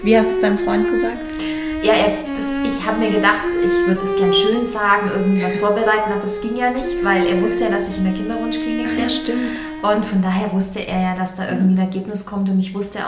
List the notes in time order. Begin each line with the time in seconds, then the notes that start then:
0.00 F#4
0.56 F4
1.13 D#4
2.24 C#4
2.83 D#4
3.42 F4
3.95 G4
4.52 G#4
6.82 F4
7.89 D#4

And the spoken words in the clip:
Wie hast du es deinem Freund gesagt? Ja, er, das, ich habe mir gedacht, ich würde das gern schön sagen, irgendwie was vorbereiten, aber es ging ja nicht, weil er wusste ja, dass ich in der Kinderwunschklinik bin. stimmt. Und von daher wusste er ja, dass da irgendwie ein Ergebnis kommt und ich wusste